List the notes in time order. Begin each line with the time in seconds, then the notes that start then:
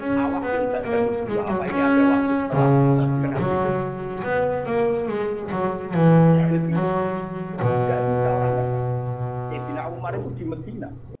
0.00 C#4
0.42 B3
0.85 A#3
1.27 G#3
1.48 F#3
1.71 C#4
2.52 C#3
3.38 F#3
4.23 B3
4.66 A#3
5.08 G#3
5.51 F#3
5.93 E3
6.75 F#3
7.61 B2